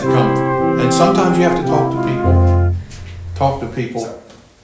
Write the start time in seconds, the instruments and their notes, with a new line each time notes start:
0.00 tuba C3, clarinet E4, saxophone G4, flute C5
0.55 tuba E3, clarinet C4
1.10 tuba F3, flute G#4
1.35 saxophone F4
1.61 tuba C3, clarinet A#3, saxophone E4, flute G4
1.91 clarinet G#3, flute F4
2.20 tuba F2, saxophone C4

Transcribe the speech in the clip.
to come, and sometimes you have to talk to people, talk to people,